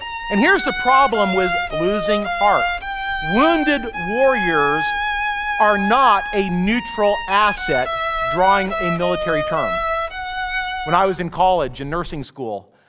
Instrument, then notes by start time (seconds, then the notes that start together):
violin
0.00 A#5
0.55 F#5
1.13 F5
1.70 D#5
2.24 F5
2.80 G5
3.93 G#5
6.73 A#5
7.29 G#5
7.57 F#5
7.85 E5
8.39 F#5
8.69 E5
9.00 D#5
9.56 E5
10.10 F#5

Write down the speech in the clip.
And here's the problem with losing heart wounded warriors are not a neutral asset, drawing a military term. When I was in college and nursing school,